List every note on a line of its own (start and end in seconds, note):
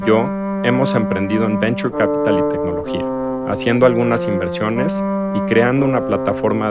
0.00 1.90 G3
1.90 2.83 D3
2.83 3.78 C3
3.80 4.74 F3
4.74 5.69 G3
5.74 6.68 C3